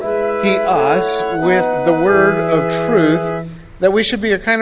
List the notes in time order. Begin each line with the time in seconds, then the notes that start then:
0.00 G#3 E4 B4 E5
0.70 A3 C#5 F#5
1.39 B3 D#4 B4
2.05 E3 G#4 E5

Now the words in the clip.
he us with the word of truth, that we should be a kind